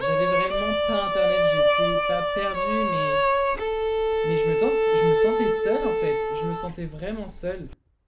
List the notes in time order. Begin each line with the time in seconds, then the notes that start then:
0.00 C#5
0.49 D5
2.54 C#5
3.58 A4